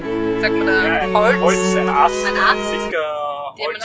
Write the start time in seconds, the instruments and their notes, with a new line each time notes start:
0.00 cello A2, viola C#4, violin E4 A4
1.00 cello F#3, viola F#4, violin A4 C#5
1.94 cello G#3, violin B4 D#5
2.45 violin A#4